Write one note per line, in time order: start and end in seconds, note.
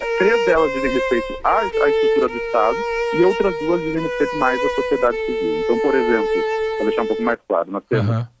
0.00 0.55 A#4
0.55 1.40 C5
1.44 1.72 A#4
1.72 2.28 A4
2.28 3.96 A#4
3.96 5.09 B4
5.10 7.34 A4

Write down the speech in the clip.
três delas dizem respeito à, à estrutura do Estado e outras duas dizem respeito mais à sociedade civil. Então, por exemplo, para deixar um pouco mais claro, nós temos uhum.